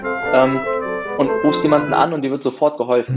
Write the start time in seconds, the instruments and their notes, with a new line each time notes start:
0.00 tuba A3, trombone C4, horn A4, trumpet F5
0.24 tuba B3, trombone D4
0.43 tuba C4, trombone E4, horn G4, trumpet E5
0.62 tuba A3, trombone C4, horn C5
0.81 tuba F#3, horn A4, trumpet D5
1.03 tuba G#3, trombone B3, horn B4
1.22 trombone A3, tuba A3, trumpet C5
1.43 tuba F3, trombone C4, horn A4
1.66 tuba D3, trombone F4, trumpet B4
1.86 tuba E3, trombone E4, horn G#4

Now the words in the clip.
ähm, und rufst jemanden an und dir wird sofort geholfen.